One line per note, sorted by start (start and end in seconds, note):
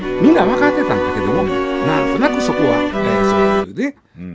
0.00 0.73 B2
0.00 1.45 D4
0.00 2.90 F#4
0.00 1.47 B4
0.73 1.46 B3
1.47 2.17 A#3
1.47 2.20 C#4
1.47 2.19 C#5
2.17 2.89 B3
2.17 2.57 B3
2.17 2.92 D5
2.57 2.93 D4
2.91 3.64 G3
2.91 3.64 G4
2.91 3.64 B4
2.91 3.64 E5